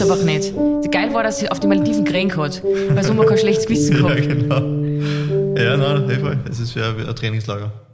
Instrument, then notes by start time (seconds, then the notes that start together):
tuba
0.00 G3
0.56 D4
1.07 C#4
1.60 D4
2.14 F#3
2.62 G3
3.15 A3
3.71 D3
5.28 G3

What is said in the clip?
einfach nicht. Geil war, dass sie auf die Malediven kränk hat, weil so man kein schlechtes Gewissen gehabt. ja, genau. Ja, nein, hey, voll. Es ist wie ein Trainingslager.